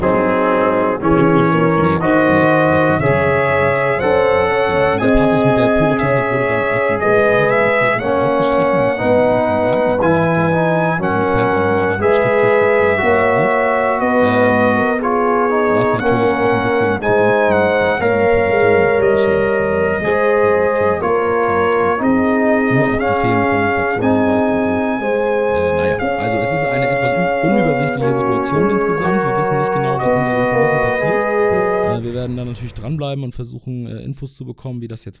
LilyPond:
<<
  \new Staff \with { instrumentName = "trumpet" } { \time 4/4 \tempo 4 = 60 gis'4 cis''4 dis''4 e''4 | fis''4 gis''4 e''4 dis''8 e''8 | fis''2 gis''4 fis''4 | e''2 dis''4 cis''4 |
fis''4 gis''8 fis''8 f''4 dis''4~ | dis''4 cis''4 dis''4 f''4 | gis''2 f''2 | cis''2 dis''2 | }
  \new Staff \with { instrumentName = "horn" } { \time 4/4 dis'4 gis'8 ais'8 c''4 cis''4 | c''8 cis''8 dis''4 cis''4 b'4 | cis''4 b'2 ais'4 | b'4 cis''4 b'8. ais'16 gis'4 |
ais'4 c''4 cis''2 | c''4 ais'4 gis'2~ | gis'4 c''4 cis''2 | fis'8 gis'8 ais'4 b'2 | }
  \new Staff \with { instrumentName = "trombone" } { \time 4/4 c'4 cis'4 fis'4 gis'4 | a'4 gis'2. | cis'4 dis'4 e'8 dis'8 cis'4 | gis'4 fis'2 f'8 dis'8 |
cis'4 dis'4 ais'2 | gis'4 f'4 dis'4 cis'4 | dis'4 gis'2. | cis'4 fis'2 gis'4 | }
  \new Staff \with { instrumentName = "tuba" } { \time 4/4 fis4 e4 dis4 cis4 | cis'4 c'4 cis'4 gis4 | ais4 b4 e4 fis4 | gis4 ais4 b2 |
ais4 gis4 ais8 gis8 g4 | gis4 ais4 c'4 cis'4 | c'4 gis4 cis'4. b8 | ais8 gis8 fis4 b8 ais8 gis8 fis8 | }
>>